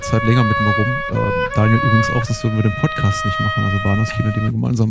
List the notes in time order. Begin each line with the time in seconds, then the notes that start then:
0.00 C#5
1.14 B4
1.49 C#5
2.26 D#5